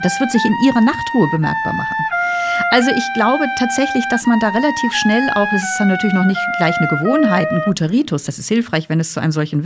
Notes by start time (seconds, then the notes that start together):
0.00 G5
0.33 A5
0.50 A#5
1.41 A5
2.10 F5
2.81 G5
4.23 A#5
4.92 G#5
5.62 F#5
6.34 F5
7.04 D#5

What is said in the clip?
Das wird sich in Ihrer Nachtruhe bemerkbar machen. Also ich glaube tatsächlich, dass man da relativ schnell auch, das ist dann natürlich noch nicht gleich eine Gewohnheit, ein guter Ritus, das ist hilfreich, wenn es zu einem solchen